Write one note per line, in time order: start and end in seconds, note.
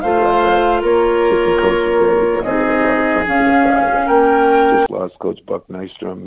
0.00 0.82 A3
0.00 2.45 F4
0.00 0.81 C5
0.00 0.81 F5
0.81 2.43 A#3
0.81 2.43 A#4
0.81 2.42 C#5
2.42 3.24 C4
2.42 3.25 D#4
2.42 4.06 G#4
2.42 3.23 D#5
3.25 4.86 C#4
3.25 4.08 C#4
3.25 4.07 F5
4.06 4.86 A#3
4.06 4.86 A#4
4.06 4.86 G5